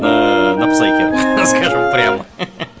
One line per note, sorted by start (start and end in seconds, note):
0.00 0.54 D4
0.00 0.54 F4
0.00 1.09 A#4
0.00 0.55 F5
0.54 1.63 D#4
0.54 1.09 D#4
0.54 1.10 G5
1.10 1.65 C4
1.10 1.65 C5
1.10 1.62 G#5
1.62 2.18 C#4
1.62 1.91 F4
1.62 1.92 G#4
1.62 2.17 F5
1.91 2.18 F#4
1.91 2.18 A#4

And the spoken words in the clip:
на, на псайкерах, скажем прямо.